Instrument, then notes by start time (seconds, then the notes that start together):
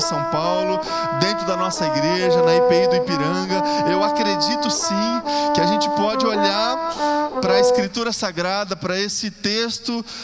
trombone
0.00 E4
0.42 D#4
0.87 E4
1.75 D#4
2.19 B3
3.05 C#4
3.47 D4
4.81 E4
5.23 D4
6.11 C4
6.34 D4
6.52 E4
6.97 D4
7.33 C4
7.42 B3